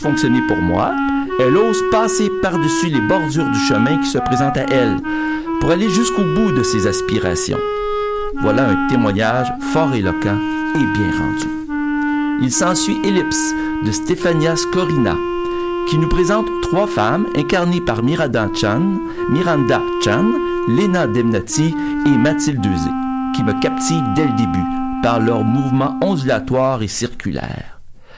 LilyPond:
\new Staff \with { instrumentName = "clarinet" } { \time 4/4 \tempo 4 = 72 dis'4 cis'8 fis'4. e'8 dis'8 | cis'4 b8 cis'8 dis'8 e'8 fis'4~ | fis'4 gis'4 cis'4 b8 cis'8 | dis'2 d'4 dis'4~ |
dis'4 f'2.~ | f'2 e'4 f'4~ | f'4.~ f'16 dis'16 d'4 c'4~ | c'1 | }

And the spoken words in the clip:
fonctionné pour moi, elle ose passer par-dessus les bordures du chemin qui se présentent à elle, pour aller jusqu'au bout de ses aspirations. Voilà un témoignage fort éloquent et bien rendu. Il s'ensuit Ellipse de Stefania Scorina, qui nous présente trois femmes incarnées par Miranda Chan, Miranda Chan, Lena Demnati et Mathilde qui me captivent dès le début par leurs mouvements ondulatoires et circulaires.